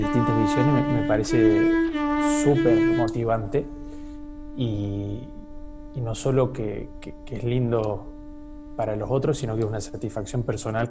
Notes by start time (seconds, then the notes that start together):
0.01 D4
1.29 E4
1.92 D4
2.55 E4
3.18 D4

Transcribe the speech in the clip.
distintas visiones, me, parece súper motivante y, no solo que, es lindo para los otros, sino que es una satisfacción personal